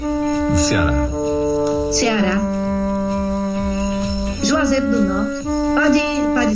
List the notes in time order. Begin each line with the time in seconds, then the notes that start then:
0.00 D4
1.09 D3
2.17 G3
4.37 C#4
5.43 D4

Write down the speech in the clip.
No Ceará. Ceará. Juazeiro do Norte, Padre, Padre